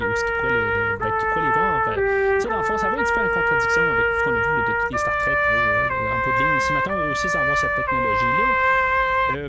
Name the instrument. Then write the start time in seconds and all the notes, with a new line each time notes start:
trumpet
0.00 A#4
1.00 A4
1.96 G4
2.49 A4
2.96 A#4
4.92 D5
5.89 C5
6.89 D5
7.87 C5